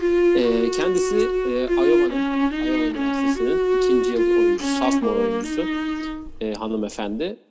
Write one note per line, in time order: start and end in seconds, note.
0.00 0.42 F4
0.43 1.68 F#4
1.68 2.09 F4
2.09 2.51 C#4
2.51 2.92 D#4
2.95 3.35 C#4
3.35 4.16 F#4
4.16 4.58 F4
4.60 5.02 C#4
5.02 5.43 A#3
5.43 6.26 D#4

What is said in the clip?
E, kendisi e, Iowa'nın, Iowa Üniversitesi'nin ikinci yıl oyuncusu, sophomore oyuncusu e, hanımefendi.